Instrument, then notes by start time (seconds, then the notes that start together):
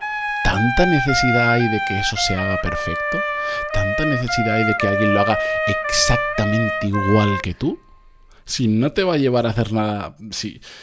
trumpet
0.00 G#5
0.55 G5
1.07 F5
1.59 G5
2.15 F5
2.36 D#5
2.65 D5
3.69 D#5
4.27 F5
4.79 D5
5.30 D#5
5.83 D5
6.34 D#5
6.92 C5